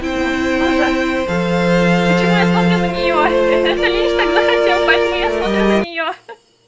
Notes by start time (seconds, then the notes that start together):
0.00 C4 E4 C5 G5
1.27 F3 A4 F5
2.95 A3 F4 C5
3.76 A#3 A#4 D5
5.24 A3
5.41 G3 G4 D#5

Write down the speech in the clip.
Ну, ну же. Почему я смотрю на нее? Это Линч так захотел, поэтому я смотрю на нее.